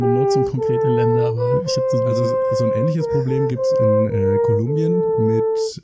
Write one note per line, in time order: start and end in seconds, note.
0.00 0.53 G4
0.57 1.36 A4
1.36 1.64 B4
1.64 2.98 C5
2.98 3.25 A#4
3.27 3.54 A4
3.55 4.09 C5
4.09 4.64 A#4
4.66 5.72 A4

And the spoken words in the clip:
benutzt und konkrete Länder, aber ich habe das... Also so ein ähnliches Problem gibt's in äh, Kolumbien mit